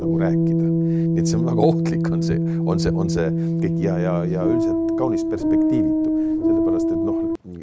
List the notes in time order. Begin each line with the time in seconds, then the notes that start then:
0.00 E3
4.40 E4
5.40 D#4
6.41 E4